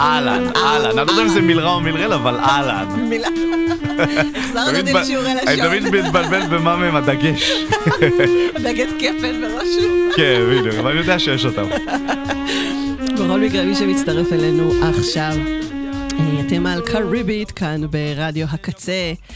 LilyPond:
\new Staff \with { instrumentName = "viola" } { \time 4/4 \tempo 4 = 111 b4 a4 e'4 d'4~ | d'2 e'4 d'4 | c'2.~ c'8. d'16~ | d'4.~ d'16 dis'8 gis'8 f'4 dis'16~ |
dis'4.~ dis'16 f'4 fis'4 dis'16~ | dis'2 cis'2 | c'4 cis'4 f'2 | dis'4 cis'2 ais4 | }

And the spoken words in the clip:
אהלן, אהלן, אני לא יודע אם זה מילרע או מילרל, אבל אהלן. מילה. החזרנו אותי לשיעורי אני לשון. תמיד מתבלבל במה מהם הדגש. בגד כפל בראש. כן, בדיוק, אבל אני יודע שיש אותם. בכל מקרה, מי שמצטרף אלינו עכשיו, אה, אתם על קריבית, כאן ברדיו הקצה,